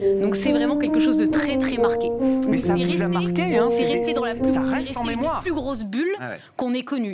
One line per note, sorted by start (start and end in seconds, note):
0.00 0.44 G3
0.45 0.86 D4
0.86 1.30 D#4
1.31 1.49 D4
1.49 1.71 C4
1.76 2.19 A#3
2.19 2.63 C4
2.64 3.50 F3
3.50 4.37 A#3
4.40 4.83 C4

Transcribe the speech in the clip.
Donc c'est vraiment quelque chose de très très marqué. Mais ça vous a marqué, hein C'est resté dans la plus, ça reste en mémoire. plus grosse bulle ah qu'on ait connue.